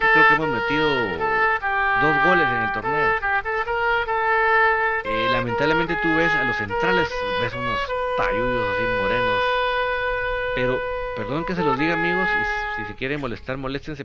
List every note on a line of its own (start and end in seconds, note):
0.00 0.39 A4
0.41 1.19 A#4
1.19 1.59 A4
1.61 2.82 G4
2.82 3.21 A4
3.21 3.41 G4
3.44 3.64 A4
3.65 4.06 A#4
4.06 5.04 A4
5.04 5.45 C5
5.47 5.87 A#4
5.87 6.68 G#4
6.69 7.09 A#4
7.09 7.50 B4
7.51 7.88 C#5
7.88 11.52 B4
11.57 11.77 A4
11.77 12.99 G#4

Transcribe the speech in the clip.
que creo que hemos metido dos goles en el torneo. Eh, lamentablemente tú ves a los centrales, ves unos talludos así morenos. Pero, perdón que se los diga amigos, y si se quieren molestar, moléstense,